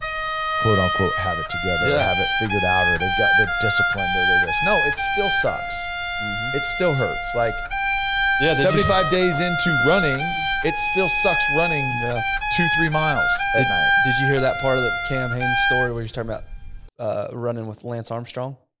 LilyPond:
\new Staff \with { instrumentName = "oboe" } { \time 4/4 \tempo 4 = 121 dis''2. f''4 | g''4 gis''4 g''4 f''4 | g''4 gis''4 g''4 f''4~ | f''2.~ f''8 g''8~ |
g''4. dis''4 f''4.~ | f''8 g''4 gis''2~ gis''8~ | gis''8 g''8 gis''4 g''8 f''8 g''4~ | g''4 f''2 g''4 | }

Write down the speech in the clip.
quote unquote have it together or have it figured out or they've got they're disciplined or they're this no it still sucks Mhm. it still hurts like Yeah. did you- 75 days into running, it still sucks running yeah. two, three miles at Did, night. did you hear that part of the Cam Hanes story where he's talking about uh, running with Lance Armstrong?